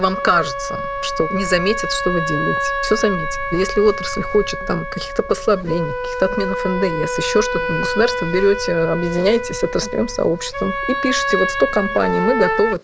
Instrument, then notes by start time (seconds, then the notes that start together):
oboe
0.00 C#5
5.66 B4
10.52 C#5
12.00 A4